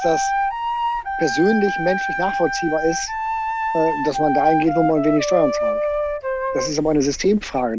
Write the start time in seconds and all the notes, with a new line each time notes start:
0.00 G5
0.50 A#5
1.04 G5
3.06 A5
4.13 G5
4.66 F5
4.94 E5
5.18 D5
6.21 C5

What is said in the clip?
das persönlich menschlich nachvollziehbar ist, äh, dass man dahin geht, wo man wenig Steuern zahlt. Das ist aber eine Systemfrage.